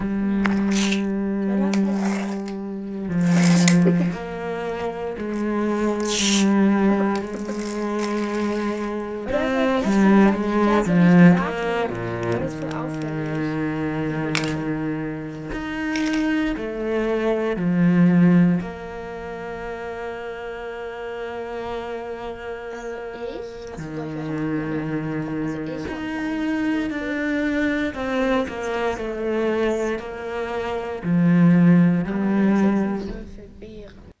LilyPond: \new Staff \with { instrumentName = "cello" } { \time 4/4 \tempo 4 = 58 g2. f4 | ais4 gis4 g4 gis4~ | gis4 c'8 g8 gis8 f8 ais8 ais,8 | dis2. dis'4 |
a4 f4 ais2~ | ais2. dis4~ | dis4 dis'4 d'4 c'8 ais8 | a4 ais4 f4 g4 | }